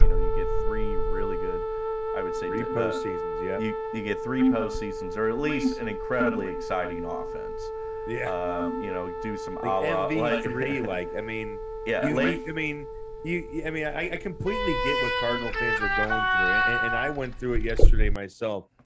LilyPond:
\new Staff \with { instrumentName = "oboe" } { \time 4/4 \tempo 4 = 112 a'1~ | a'1~ | a'1~ | a'1~ |
a'1~ | a'1~ | a'2. b'4~ | b'4 a'8 g'8 fis'2 | }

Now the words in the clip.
you know, you get three really good, I would say, Three uh, postseasons, yeah, you you get three postseasons or at least an incredibly exciting offense. yeah. Um, you know, do some a like la, like, three, like I mean, yeah, you, late, I mean, you, you- I mean, I, I completely get what Cardinal fans are going through, and, and I went through it yesterday myself.